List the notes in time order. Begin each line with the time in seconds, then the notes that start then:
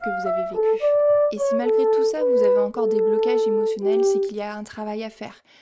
0.00 F5
0.25 E5
0.54 A4
0.80 D5
1.36 C#5
1.62 A4
2.17 B4
2.75 A4
3.81 G4